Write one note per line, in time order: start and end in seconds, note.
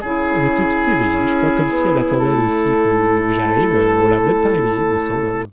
0.00 1.11 C#3
0.00 5.45 E4
0.00 2.18 G#4
0.00 5.45 C#5
1.11 1.66 C#4
1.69 2.20 B3
2.18 5.45 A3
2.18 5.45 A4